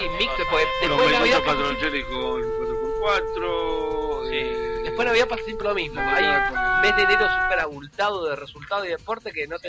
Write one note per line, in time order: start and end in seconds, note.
0.00 2.17 C5
2.17 5.96 A4
5.96 6.51 G4
6.54 7.63 F#4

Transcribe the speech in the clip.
Sí, de mixto, cosas, porque de- después Los la con 4x4. eh, Después la había pasado siempre lo mismo. Hay un el- mes de enero súper abultado de resultados y deporte que no te